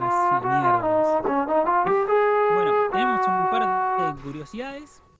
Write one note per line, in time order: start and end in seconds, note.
0.00 0.41 F4
0.42 0.63 F#4
0.63 0.81 F4
0.81 1.22 D#4
1.27 1.47 C#4
1.47 1.65 D#4
1.65 1.86 F4
1.86 2.06 G4
2.07 2.90 G#4
2.92 4.16 F#4